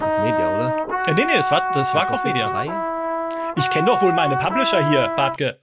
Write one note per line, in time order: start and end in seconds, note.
0.00 0.88 D#4
0.90 2.67 F#4
2.67 3.56 E4
3.56 4.46 F#4
4.50 5.36 E4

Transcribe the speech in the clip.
Koch Media, oder? Ja, nee, nee, es war, das war, war Koch Media. 3? Ich kenne doch wohl meine Publisher hier, Bartke.